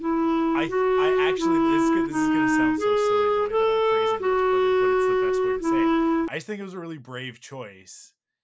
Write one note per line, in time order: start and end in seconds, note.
0.00 0.68 E4
0.68 1.37 F#4
1.37 2.07 E4
2.09 2.78 D#4
2.78 3.48 G#4
3.49 4.19 A4
4.20 5.59 F#4
5.59 6.28 E4